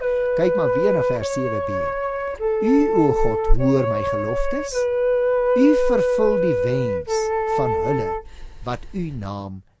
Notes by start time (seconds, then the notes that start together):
0.00 B4
1.19 C#5
2.39 A4
3.57 C#5
4.72 B4
7.06 A4